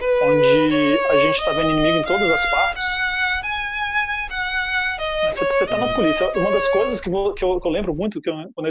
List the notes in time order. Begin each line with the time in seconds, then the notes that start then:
0.00 B4
0.70 C#5
1.38 D#5
2.05 F5
2.75 F#5
3.42 G#5
4.30 F#5
4.98 D#5
5.36 C#5
5.67 D#5
6.34 C#5